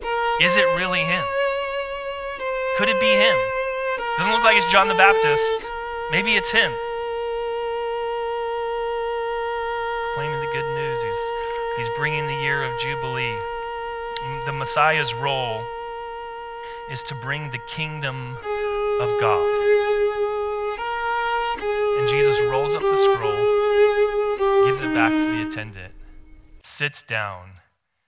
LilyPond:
\new Staff \with { instrumentName = "violin" } { \time 4/4 \tempo 4 = 75 ais'8 c''8 cis''2 c''4~ | c''4 ais'4 a'4 ais'4~ | ais'1~ | ais'1~ |
ais'1~ | ais'2. gis'4~ | gis'2 ais'4 gis'4~ | gis'8 g'8 gis'4. g'8 dis'4 | }